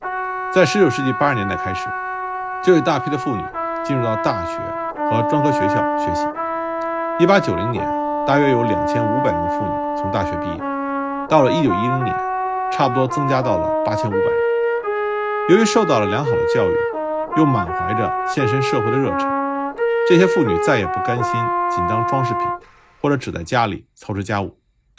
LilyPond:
\new Staff \with { instrumentName = "trombone" } { \time 4/4 \tempo 4 = 85 fis'1~ | fis'4 e'2 d'4~ | d'4 e'2 d'4~ | d'2. cis'4 |
dis'8 f'8 fis'4. f'8 dis'4 | ais'4 gis'2 ais'4 | dis'8 f'8 fis'4 gis'4 cis'4 | ais'4 gis'8 fis'8 f'2 | }